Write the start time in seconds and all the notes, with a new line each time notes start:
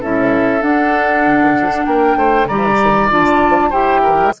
0.00 C#4 E4 A4 E5
0.60 D4 F#5
1.85 A#3 A#4 G5
2.15 A3 C5
2.47 G3 G4 D5 A#5
3.09 D4 F4 A5
3.69 E4 G4 C5 G5
4.02 A#4